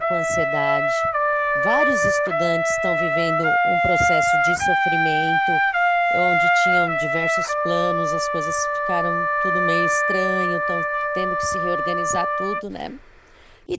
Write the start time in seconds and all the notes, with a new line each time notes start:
0.00 E5
1.13 D5
2.29 E5
3.43 F5
4.59 G5
5.73 F5
6.88 E5
7.47 D5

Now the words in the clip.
com ansiedade, Vários estudantes estão vivendo um processo de sofrimento, onde tinham diversos planos, as coisas ficaram tudo meio estranho, estão tendo que se reorganizar tudo, né? E